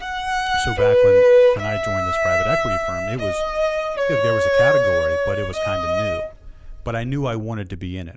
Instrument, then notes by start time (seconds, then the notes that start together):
violin
0.00 F#5
0.77 B4
1.59 E5
3.18 D#5
3.96 C#5
5.52 D#5